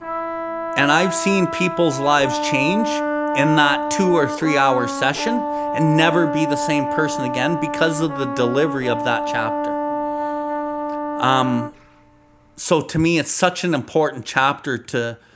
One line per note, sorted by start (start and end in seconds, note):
0.00 2.20 E4
2.21 4.41 D4
4.42 5.16 C#4
5.17 8.07 D4
8.07 8.80 C#4
8.80 11.73 D4